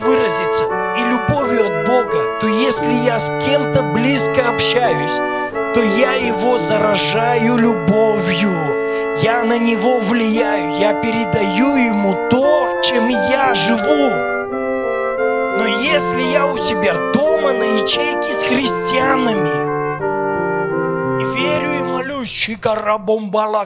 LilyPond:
<<
  \new Staff \with { instrumentName = "trumpet" } { \time 4/4 \tempo 4 = 87 cis''4 d''4 e''4 cis''4 | fis''2 e''4 d''4 | e''4 fis''2 e''4~ | e''2. f''4~ |
f''2 a''4 g''4 | f''4 e''4 f''4 c''4 | d''4 dis''4 d''4 c''4 | d''8 c''8 ais'2 a'4 | }
  \new Staff \with { instrumentName = "horn" } { \time 4/4 a'2 b'4 a'4~ | a'2. fis'4 | a'1~ | a'1~ |
a'4 ais'4 c''4 d''4~ | d''4 c''4. ais'8 a'4~ | a'4 g'4 f'8 g'8 a'4~ | a'4 g'2 f'4 | }
  \new Staff \with { instrumentName = "trombone" } { \time 4/4 e'4 fis'4 e'2 | d'2 cis'4 d'4 | cis'4 d'2 cis'4~ | cis'2. d'4~ |
d'2 f'8 e'8 d'4 | g'2 c'4 f'8 dis'8 | d'8 c'8 ais8 c'8 d'8 dis'8 f'4 | fis'4 d'4 c'2 | }
  \new Staff \with { instrumentName = "tuba" } { \time 4/4 a4 fis4 gis4 a4 | d2 a4 b4 | a8 g8 fis8 e8 d4 a4~ | a2. d'4~ |
d'4 ais4 f'4 b8 g8 | a8 b8 c'8 ais8 a8 g8 f4 | fis4 g8 a8 ais4 f8 dis8 | d4 g8 f8 e8 c8 f4 | }
>>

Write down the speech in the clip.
выразиться, и любовью от Бога, то если я с кем-то близко общаюсь, то я его заражаю любовью. Я на него влияю. Я передаю ему то, чем я живу. Но если я у себя дома на ячейке с христианами, и верю и молюсь, чикара бомбала